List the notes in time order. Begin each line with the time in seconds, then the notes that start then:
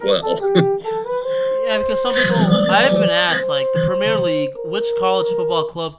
0.00 A#4
0.21 A4
0.40 G4
0.84 A4
1.05 B4
1.22 C5
2.48 D5
3.31 C5
4.55 A#4